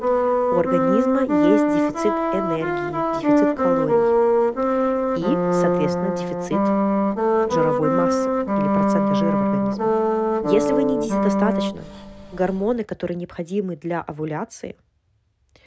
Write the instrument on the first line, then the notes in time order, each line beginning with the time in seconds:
bassoon
0.00 B3
0.64 C4
1.27 D4
1.94 E4
2.60 F4
2.92 E4
3.22 D4
3.57 C4
3.87 A#3
4.55 C4
5.20 F3
6.50 G3
7.15 A3
7.48 B3
7.80 C4
8.46 G3
9.77 A3
10.42 D3
11.08 G3